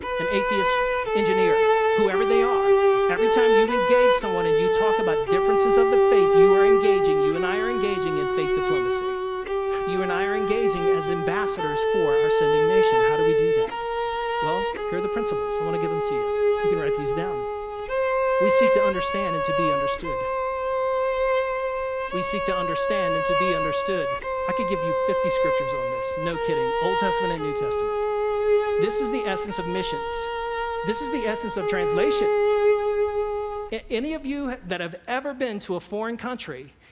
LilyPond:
\new Staff \with { instrumentName = "violin" } { \time 4/4 \tempo 4 = 57 b'4 a'4 g'4 a'8 b'8 | a'4 g'2 fis'4~ | fis'4 g'2 a'4~ | a'4 ais'4 gis'2~ |
gis'4 c''4 cis''4 c''4~ | c''4 cis''2 c''4~ | c''4 ais'4 gis'2 | ais'2 gis'2 | }